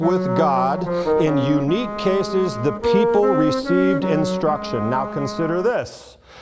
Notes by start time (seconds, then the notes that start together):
0.01 F#3
0.84 F3
1.04 D#3
1.24 C#3
1.66 G#3
2.81 A#3
3.21 C4
3.63 C#4
4.00 F#3
4.45 G#3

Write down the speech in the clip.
with God, in unique cases, the people received instruction. Now consider this